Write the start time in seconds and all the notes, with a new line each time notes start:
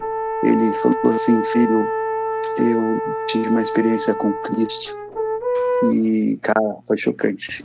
0.00 A4
4.85 G#4
5.15 A4
5.41 B4